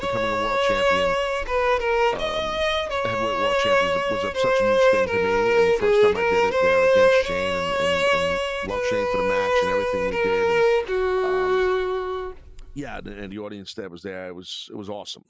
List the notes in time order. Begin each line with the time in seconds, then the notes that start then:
0.00 C#5
1.47 B4
1.79 A#4
2.19 D#5
2.89 C#5
4.34 C5
5.06 A#4
5.80 G#4
6.15 A#4
6.51 C5
7.23 C#5
8.68 B4
10.11 A#4
10.87 F#4